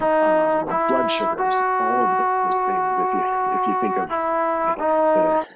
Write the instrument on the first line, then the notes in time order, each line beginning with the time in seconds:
trombone
0.00 D#4
0.70 E4
1.37 F#4
4.09 E4
4.79 D#4